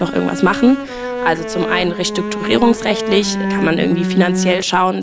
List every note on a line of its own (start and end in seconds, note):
0.00 0.88 C#4
0.88 1.34 B3
1.37 1.83 A3
1.85 2.75 G#3
2.75 3.21 A3
3.22 3.68 G3
3.70 4.62 F#3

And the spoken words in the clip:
noch irgendwas machen? Also zum einen restrukturierungsrechtlich kann man irgendwie finanziell schauen,